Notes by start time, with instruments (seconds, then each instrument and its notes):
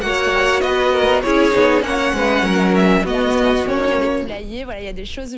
0.00 cello A#3, viola F#4, violin F#5
0.06 violin C#5
0.60 cello B3, violin B4 D#5
0.92 violin A#4
1.21 cello C#4, viola E4, violin G#4 C#5
1.51 cello B3, viola D#4
1.81 cello A#3, viola C#4, violin C#5 F#5
2.13 cello G#3, violin B4
2.41 cello F#3, violin A#4
2.75 violin E5
3.03 cello B3, viola B3, violin F#4 D#5
3.66 cello A#3, viola C#4, violin C#5